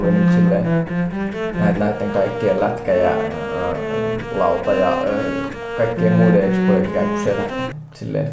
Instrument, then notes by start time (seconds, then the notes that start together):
cello
0.01 F3
0.64 E3
0.89 F3
1.11 G3
1.32 A3
1.53 F3
1.76 A#3
2.88 A3
3.31 A#3
3.75 A3
4.21 A#3
4.64 C4
5.07 C#4
5.53 A#3
5.96 F3
6.40 F#3
6.86 G#3
7.28 A#3
7.49 C4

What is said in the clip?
nyt silleen näiden, kaikkien lätkä ja ää, lauta ja ää, kaikkien muiden expojen ikään kuin siellä silleen